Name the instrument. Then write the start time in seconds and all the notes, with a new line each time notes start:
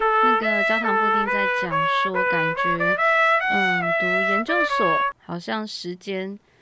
trumpet
0.00 A4
0.41 E5
0.84 A4
1.26 B4
1.70 C#5
2.14 B4
2.56 C#5
2.79 D5
2.97 E5
3.40 F#5
3.81 E5
4.47 D5
4.69 C#5